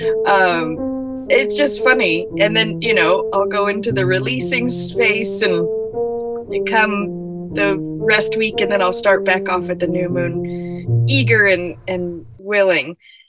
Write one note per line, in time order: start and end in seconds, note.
0.00 0.50 A3
0.50 0.76 B3
0.77 1.26 C4
1.26 1.78 G#3
1.78 2.29 A3
2.30 2.82 E3
2.83 3.34 A3
3.34 3.85 G3
3.89 4.38 C3
4.38 4.90 F3
4.93 5.40 G3
5.40 5.92 A3
5.93 6.45 A#3
6.48 6.99 G3
6.99 7.50 F3
7.50 7.99 D#3
7.99 8.51 A3
8.53 9.04 A#3
9.04 9.54 G3
9.54 9.80 F3
9.83 10.09 E3
10.09 10.31 C3
10.31 10.83 F3
10.86 11.38 A#2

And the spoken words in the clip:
Um it's just funny. And then you know i'll go into the releasing space and come the rest week and then i'll start back off at the new moon eager and and willing.